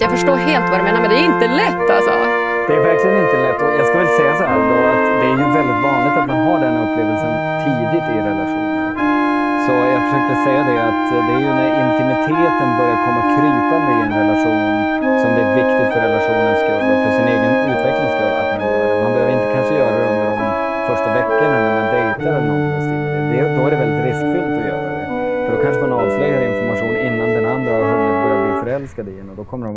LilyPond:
<<
  \new Staff \with { instrumentName = "trumpet" } { \time 4/4 \tempo 4 = 67 c''2 d''4 dis''4 | d''4 c''4 f''4 g''4~ | g''2 gis''2 | g''4.~ g''16 gis''2 g''16~ |
g''8. gis''4 g''4 gis''4 g''16~ | g''8. gis''2. g''16~ | g''8. fis''2.~ fis''16~ | fis''4 e''2. | }
  \new Staff \with { instrumentName = "horn" } { \time 4/4 a'2 ais'4 c''4 | ais'4 a'4 ais'2~ | ais'1~ | ais'1~ |
ais'8. c''4 ais'4 c''4 cis''16~ | cis''8. c''2 cis''4~ cis''16~ | cis''8. a'2.~ a'16 | b'2 a'4. g'8 | }
  \new Staff \with { instrumentName = "trombone" } { \time 4/4 f'1~ | f'4 dis'4 f'4 dis'4~ | dis'2 f'2~ | f'8. dis'4 f'2 dis'16~ |
dis'1~ | dis'2~ dis'8. e'4~ e'16~ | e'8. d'2.~ d'16~ | d'2. cis'4 | }
  \new Staff \with { instrumentName = "tuba" } { \time 4/4 f2 ais4 a4 | ais4 c'4 d'4 dis'4 | dis4 dis'4 d'2 | dis'2~ dis'8. d'4 dis'16~ |
dis'8. c'4 cis'4 c'4 ais16~ | ais8. gis2 cis'4 a16~ | a8. d2~ d16 d'8 cis'8 | b8 a8 g4 a2 | }
>>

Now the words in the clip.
jag förstår helt vad du menar, men det är inte lätt alltså. Det är verkligen inte lätt. Och jag ska väl säga så här då att det är ju väldigt vanligt att man har den upplevelsen tidigt i relationer. Så jag försökte säga det att det är ju när intimiteten börjar komma krypande i en relation som det är viktigt för relationens skull och för sin egen utvecklings skull att man gör det. Man behöver inte kanske göra det under de första veckorna när man dejtar eller någonting i stil med det. det. Då är det väldigt riskfyllt att göra det. För då kanske man avslöjar information innan den andra har hunnit börja bli förälskad i en och då kommer de